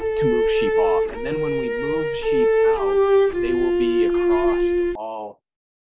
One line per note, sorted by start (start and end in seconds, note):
0.00 1.09 A4
1.14 2.23 A#4
2.23 2.76 A4
2.76 3.31 G4
3.32 4.95 F4